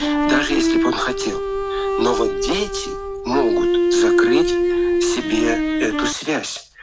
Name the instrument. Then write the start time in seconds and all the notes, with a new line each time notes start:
viola
0.00 D4
0.49 E4
0.97 G4
3.31 F4
5.19 D#4
5.91 D4